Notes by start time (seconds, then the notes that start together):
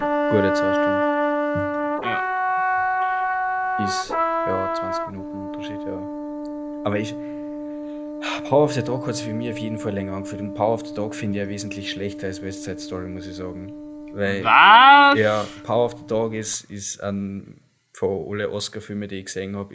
0.00 D4
2.03 F#4
4.11 E4
5.09 D4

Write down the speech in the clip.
Gute zwei Stunden. Ja. Ist, ja, 20 Minuten Unterschied, ja. Aber ich. Power of the Dog hat sich für mich auf jeden Fall länger angefühlt. Und Power of the Dog finde ich ja wesentlich schlechter als West Side Story, muss ich sagen. Weil, Was? ja, Power of the Dog ist, ist ein, von alle Oscar-Filme, die ich gesehen habe,